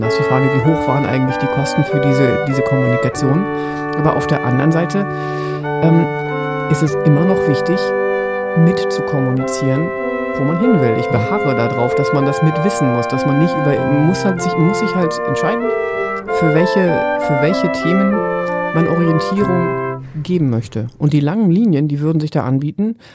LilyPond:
<<
  \new Staff \with { instrumentName = "trumpet" } { \time 4/4 \tempo 4 = 96 e''4 fis''4 g''4 fis''4 | e''4 d''2.~ | d''4 fis''2 d''4~ | d''2. e''4~ |
e''4 f''2~ f''8 g''8~ | g''2. f''4 | d''4 e''4 f''8 a''8 g''8 f''8 | e''4 d''2 c''4 | }
  \new Staff \with { instrumentName = "horn" } { \time 4/4 a'2 b'8 cis''8 d''4 | cis''4 a'2. | fis'4 a'2 g'4~ | g'1~ |
g'4 a'8 b'8 c''2 | d''4 c''4. ais'8 a'4 | ais'2 c''4 d''4~ | d''8 c''4. b'4 g'4 | }
  \new Staff \with { instrumentName = "trombone" } { \time 4/4 cis'4 d'2 b4 | e'4 fis'2.~ | fis'4 d'4 c'4 b4~ | b2. c'4~ |
c'2. f'4~ | f'2 e'4 f'4~ | f'4 g'4 f'8 e'8 d'4 | e'8 g'8 a'8 d'8 g'8 f'8 e'4 | }
  \new Staff \with { instrumentName = "tuba" } { \time 4/4 a4 d'4 b4 g4 | a4 d2.~ | d2. g4~ | g2. c'4 |
b4 a4 gis4 a4 | ais4 c'4 c4 f4 | ais4 a8 g8 a4 b4 | c'4 f4 g4 c4 | }
>>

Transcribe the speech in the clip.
Da ist die Frage, wie hoch waren eigentlich die Kosten für diese, diese Kommunikation. Aber auf der anderen Seite ähm, ist es immer noch wichtig, mit zu kommunizieren, wo man hin will. Ich mhm. beharre darauf, dass man das mit wissen muss, dass man nicht über, muss halt sich, muss sich halt entscheiden, für welche, für welche Themen man Orientierung geben möchte. Und die langen Linien, die würden sich da anbieten.